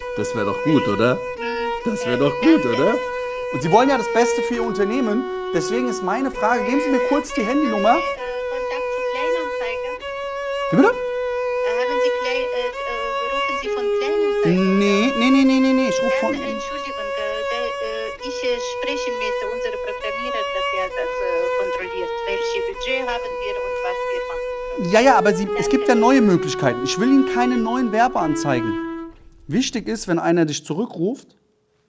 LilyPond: \new Staff \with { instrumentName = "violin" } { \time 4/4 \tempo 4 = 66 b'4. ais'8 b'2 | ais'4 fis'2 b'4 | cis''4 b'2 cis''4 | b'2 cis''4 gis'4 |
cis''4 c''4 cis''2 | b'2 cis''4 b'4 | ais'4 b'2~ b'8 a'8 | gis'4 fis'2 e'4 | }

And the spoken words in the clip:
Das wäre doch gut, oder? Das wäre Äh, doch gut, oder? Und Sie wollen ja das Beste für Ihr Unternehmen. Deswegen ist meine Frage, geben Sie mir kurz die Äh, Handynummer. Haben Sie äh, Kontakt zu Kleinanzeigen? Wie bitte? Äh, haben Sie Klei äh, äh, rufen Sie von Kleinanzeigen? Nee, nee, nee, nee, nee, nee. Ich rufe von. Entschuldigung, der, äh, ich äh, spreche mit unserem Programmierer, dass er das kontrolliert. Welche Budget haben wir und was wir machen können. Ja, ja, aber Sie, es gibt ja neue Möglichkeiten. Ich will Ihnen keine neuen Werbeanzeigen. Wichtig ist, wenn einer dich zurückruft,